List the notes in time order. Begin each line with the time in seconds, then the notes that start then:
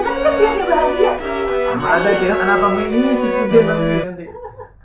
0.00 C#4 C#5 F#5
0.06 A#3
0.59 B3 F#4 B4 D5
1.19 C#4 G4 A#4 E5
1.47 B3 B4
1.77 A#3 F#4 C#5 F#5
2.32 E5
2.89 B3 B4 D5
3.19 C#5
3.49 E3 G4 D5
3.76 E4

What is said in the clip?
biar dia bahagia sekarang ah, Emang tai. ada kira anatomi ini si Puden nanti kan